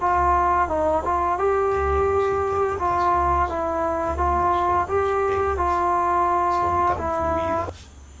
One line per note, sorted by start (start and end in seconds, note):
0.00 0.68 F4
0.68 1.03 D#4
1.04 1.38 F4
1.38 2.77 G4
2.79 3.49 F4
3.49 4.17 E4
4.17 4.87 F4
4.88 5.57 G4
5.57 6.96 F4
6.98 7.67 E4